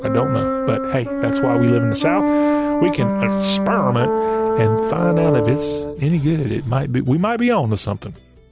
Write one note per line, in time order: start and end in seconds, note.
0.00 0.98 C4
1.03 1.98 C#4
1.98 2.96 D4
2.96 3.95 G3
3.96 4.94 A3
4.95 5.94 D3